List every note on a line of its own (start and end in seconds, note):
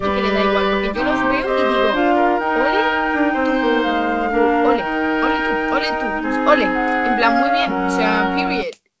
0.00 0.95 G3
0.00 0.93 G4
0.00 0.94 B4
0.00 0.95 D5
0.93 1.43 C3
0.93 1.41 D#4
0.93 1.42 G4
0.93 1.46 C5
1.42 1.92 C4
1.42 1.91 G4
1.42 2.14 C5
1.42 1.94 D#5
1.92 2.39 D4
1.92 2.41 F4
1.92 2.39 F5
2.15 3.33 A#4
2.39 3.11 D#4
2.39 4.30 D#4
2.39 3.82 G5
3.13 3.34 D4
3.33 3.58 C4
3.33 4.29 C5
3.61 3.85 A#3
3.82 4.32 G#3
3.82 4.78 F5
4.30 4.78 A#3
4.30 4.78 D4
4.30 6.22 A#4
4.78 5.74 D#3
4.78 7.21 D#4
4.78 6.22 G5
5.77 6.22 D#4
6.22 7.18 C4
6.22 7.66 G#4
6.22 6.72 G#5
6.72 7.20 F#5
7.18 7.66 C#4
7.18 7.68 F5
7.24 8.63 C#4
7.66 8.62 F#3
7.66 8.63 A#4
7.66 8.63 F#5